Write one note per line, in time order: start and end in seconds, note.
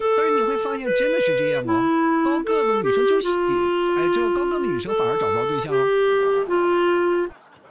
0.00 0.80 A4
0.84 1.64 B4
1.64 2.44 E4
2.44 2.83 A4
2.83 3.22 G4
3.22 4.84 F4
4.85 5.66 A4
5.68 6.46 G4
6.46 7.28 F4